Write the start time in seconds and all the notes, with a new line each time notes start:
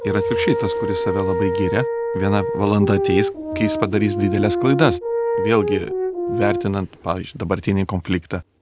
0.00 A#4
2.77 G4
3.34 D#4
3.90 F4
5.01 A#4
5.53 G#4
5.86 F#4
6.12 F4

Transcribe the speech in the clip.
Ir atvirkščiai tas, kuris save labai giria, viena valanda ateis, kai jis padarys didelės klaidas. Vėlgi, vertinant, pavyzdžiui, dabartinį konfliktą,